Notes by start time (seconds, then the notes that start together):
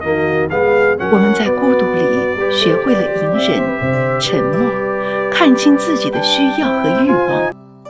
0.00 D#3 A#3 F#4 D#5
0.50 G#3 B3 G#4 F5
0.97 F#3 C#4 A#4 F#5
1.43 B3 F#4 D5
2.36 G3 G4 B4
2.59 A3 C5
2.85 B3 D5
3.09 G3
3.31 C4 E5
3.56 C5
3.67 B4
3.80 C3 C5
4.22 G3 B4 D5
6.12 D4 G5
6.60 C4 E4 C5
7.06 F4 G#5
7.29 D#4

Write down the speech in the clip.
我们在孤独里学会了隐忍、沉默，看清自己的需要和欲望。